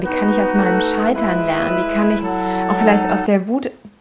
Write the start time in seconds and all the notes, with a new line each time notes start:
0.00 B3 D#4 F#4 B4
0.57 A3
1.10 G#3 E4 B4 E5
2.20 F#3 A4 F#5
2.76 D#4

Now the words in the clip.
Wie kann ich aus meinem Scheitern lernen? Wie kann ich auch vielleicht aus der Wut